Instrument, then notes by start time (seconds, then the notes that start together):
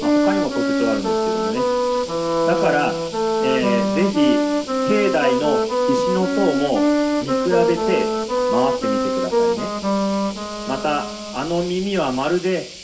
bassoon
0.00 D4
0.49 C#4
1.03 A3
1.54 B3
2.07 E3
3.11 A3
3.61 G3
4.12 D4
4.66 C4
5.18 B3
5.41 A3
5.68 B3
6.20 C#4
6.73 D4
7.26 C4
7.49 A#3
7.74 A3
8.27 B3
8.80 C4
9.30 A#3
9.55 G#3
9.82 G3
10.34 G#3